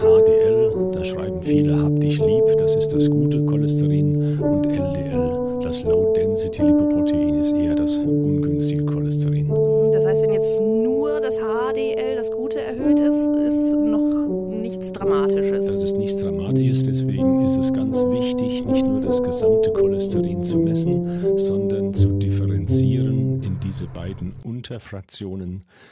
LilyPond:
\new Staff \with { instrumentName = "tuba" } { \time 4/4 \tempo 4 = 82 a4 fis4 d4 a4 | d2 d'8 cis'8 b4 | a4 d'2 d4~ | d4 a2.~ |
a4. d'2 fis8~ | fis8 g2 c4 c'8~ | c'8 b4 c'8 b8 a8 g8 f8 | e8 f8 g4 g,4 c4 | }